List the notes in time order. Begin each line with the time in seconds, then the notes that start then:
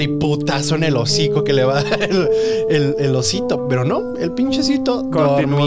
0.00 D3
1.08 G#3
2.21 A3
3.32 B3
4.43 C4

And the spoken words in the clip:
y putazo en el hocico que le va a dar el, osito. Pero no, el pinchecito Continuó